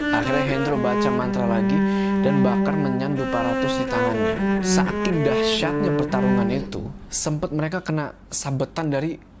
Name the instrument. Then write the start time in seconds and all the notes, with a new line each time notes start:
cello
0.00 D4
0.23 C4
0.49 A#3
0.72 G#3
1.23 G3
3.16 C4
3.88 B3
4.11 A3
4.38 G3
4.61 F#3
4.89 G#3
5.13 A3
5.60 D3
6.10 G3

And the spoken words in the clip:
Akhirnya Hendro baca mantra lagi dan bakar menyan Duparatus di tangannya. Saking dahsyatnya pertarungan itu, sempat mereka kena sabetan dari